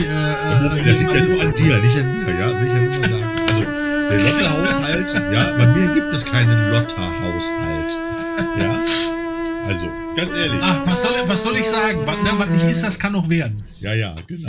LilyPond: \new Staff \with { instrumentName = "cello" } { \time 4/4 \tempo 4 = 149 gis'2 fis'4. gis'16 a'16 | gis'4 fis'2. | e'4 d'2 cis'4 | d'2.~ d'8 cis'8 |
d'4 e'2.~ | e'1~ | e'4. d'8 cis'4 b4 | a2 gis4 e4 | }